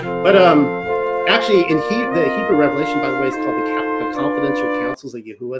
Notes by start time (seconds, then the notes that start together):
0.00 F3 C4 A4 F5
0.83 A3 F4 C5
1.66 A#3 A#4 D5
2.04 C4 D#5
2.49 D4 F5
3.30 D#4 A4 C5
4.12 D4 B4 D5